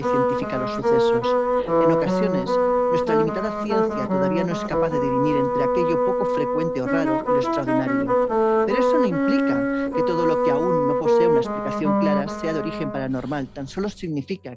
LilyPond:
\new Staff \with { instrumentName = "bassoon" } { \time 4/4 \tempo 4 = 147 b4 gis4 ais4 b4 | e4 fis4 b4. a8 | gis4 a8 gis8 fis4 gis8 e8 | b1~ |
b8. cis'8 dis'8 b8 e'8 dis'8 cis'8 b16~ | b16 a4 b4 cis'4.~ cis'16~ | cis'16 b2~ b8. ais4 | gis4 g4 gis2 | }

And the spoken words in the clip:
y científica a los sucesos. En ocasiones, nuestra limitada ciencia todavía no es capaz de dirimir entre aquello poco frecuente o raro y lo extraordinario. Pero eso no implica que todo lo que aún no posee una explicación clara sea de origen paranormal, tan solo significa